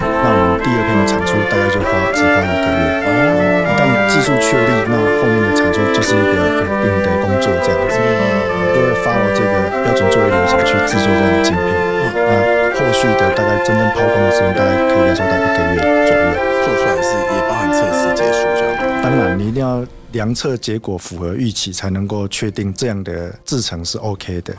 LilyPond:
<<
  \new Staff \with { instrumentName = "trumpet" } { \time 4/4 \tempo 4 = 99 a'4 c''4 d''4 e''8 f''8 | g''4 f''8 e''8 f''4 e''4 | d''1 | e''2 d''2 |
e''4 f''4 g''4 a''4 | f''4 g''4 a''4 g''4~ | g''4 a''4 f''4 g''4 | a''2 g''2 | }
  \new Staff \with { instrumentName = "horn" } { \time 4/4 e'4 a'4. b'8 cis''8 d''8 | e''4 d''2 cis''4 | a'2 g'8 a'8 b'4 | c''2. b'4 |
c''2 ais'4 a'4 | d''4 c''2 d''4 | c''4 e''4 d''4 c''4~ | c''4 d''2 c''8 ais'8 | }
  \new Staff \with { instrumentName = "cello" } { \time 4/4 c'4 e'4 f'4 g'8 a'8 | ais'8 a'4. ais'8 g'8 e'8 f'16 g'16 | f'4. e'8 d'4 g'4~ | g'4 a'2 g'4~ |
g'4 c'8 d'8 e'4 f'4~ | f'4 g'4 f'2 | e'4 a'2 g'4 | f'2. e'4 | }
  \new Staff \with { instrumentName = "bassoon" } { \time 4/4 a4. g8 f8 f'8 e'8 d'8 | cis'4 d'4 g4 a4 | d4 d'8 c'8 b8 a8 g4 | c'8 b8 a8 g8 f4 g4 |
c'8 ais8 a4 g4 f4 | ais4 e'4 f'4 ais4 | c'4 cis'4 d'4 e'4 | f'8 e'8 d'8 c'8 ais4 c'4 | }
>>